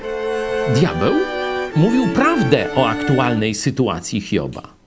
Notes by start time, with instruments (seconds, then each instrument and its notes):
0.00 cello A3, viola A4, violin C5 F#5
0.83 cello B3, viola G4, violin D5 G5
1.27 viola F#4
1.70 cello C#4, viola E4, violin A4 A5
2.15 violin G5
2.54 viola D4, cello D4, violin F#5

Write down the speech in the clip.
diabeł mówił prawdę o aktualnej sytuacji Hioba.